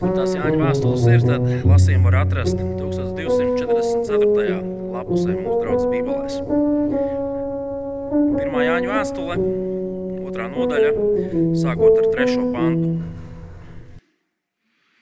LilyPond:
\new Staff \with { instrumentName = "tuba" } { \time 4/4 \tempo 4 = 148 fis4 dis8 cis8 b,8 ais,8 b,4 | fis,2 fis2 | b4 ais4 gis4 fis4~ | fis8 f8 fis8 ais8 b4 cis'4 |
d'4 cis'2. | d'8 cis'8 b4 cis'4 fis4~ | fis2 b8 a8 gis8 fis8 | e4 a4 b4 e4 | }